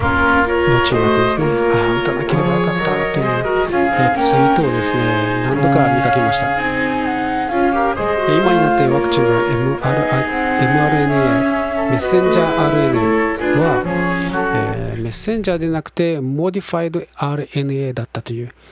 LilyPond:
<<
  \new Staff \with { instrumentName = "flute" } { \time 4/4 \tempo 4 = 130 ais'4 cis''4 dis''4 cis''4~ | cis''2 dis''2 | f''4 g''4 gis''2 | f''2~ f''16 gis''4 fis''8.~ |
fis''16 f''4 dis''4 f''4 cis''8.~ | cis''4~ cis''16 dis''4 fis''4.~ fis''16 | e''2 dis''4 e''4 | cis''4 b'4 cis''4 a'4 | }
  \new Staff \with { instrumentName = "oboe" } { \time 4/4 f'4 ais'4 c''4 ais'4~ | ais'4 cis''2 c''8 ais'8 | gis'4 ais'4 c''2 | gis'1~ |
gis'8. ais'8 c''2 ais'8.~ | ais'4~ ais'16 gis'2~ gis'8.~ | gis'4. a'8 b'2 | a'4 gis'8 fis'8 gis'4 fis'4 | }
  \new Staff \with { instrumentName = "viola" } { \time 4/4 cis'4 f'4 fis'4 f'4~ | f'4 gis'4 ais'4 gis'8 fis'8 | f'8 dis'8 cis'4 dis'2 | cis'2~ cis'16 dis'4.~ dis'16~ |
dis'16 f'8 g'8 gis'8 fis'8 f'4.~ f'16~ | f'4~ f'16 dis'2~ dis'8. | cis'2 fis'4 e'4~ | e'4 f'8 fis'8 cis'2 | }
  \new Staff \with { instrumentName = "double bass" } { \time 4/4 ais2 a4 ais4~ | ais4 f4 fis4 gis4 | cis'8 c'8 ais4 gis2 | cis4 cis'4~ cis'16 c'4.~ c'16~ |
c'16 cis'4 gis4 a4 ais8.~ | ais4~ ais16 b4 c'4.~ c'16 | cis'2 b8 a8 gis4 | a4 d'4 f4 fis4 | }
>>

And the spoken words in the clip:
後になってですね、ああ、打たなければよかったという、えツイートをですね、何度か見かけました。で今になってワクチンの MR mRNA、メッセンジャー RNA は、えー、メッセンジャーでなくて、モディファイド RNA だったという、